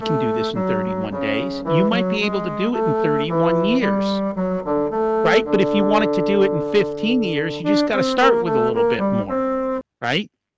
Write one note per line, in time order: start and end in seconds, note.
0.00 0.52 A3
0.54 1.09 F#3
1.11 1.64 C#3
1.64 1.90 E3
1.90 2.18 F#3
2.20 2.71 G#3
2.71 3.26 A3
3.28 3.80 E3
3.80 4.34 G3
4.35 4.62 F#3
4.64 4.90 D3
4.90 5.44 A3
5.44 7.62 D3
7.63 7.90 D4
7.91 8.19 C4
8.20 8.44 A#3
8.44 8.72 A3
8.74 8.98 A#3
8.98 9.25 G3
9.28 9.81 C4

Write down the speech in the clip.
can do this in 31 days. You might be able to do it in 31 years, right? But if you wanted to do it in 15 years, you just got to start with a little bit more, right?